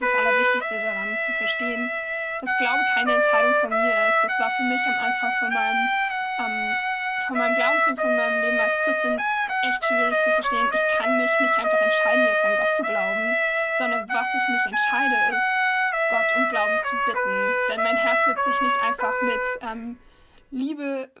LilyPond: \new Staff \with { instrumentName = "trumpet" } { \time 4/4 \tempo 4 = 98 b'4 e''2. | fis''4 d''4 e''4 fis''4~ | fis''4 g''4 fis''2 | e''4 dis''2 gis''8 fis''8 |
e''8 dis''8 cis''8 dis''8 e''4 dis''4~ | dis''4 e''2 fis''4 | gis''4 fis''4 e''4 dis''8 cis''8 | b'4 e''4 cis''4 b'4 | }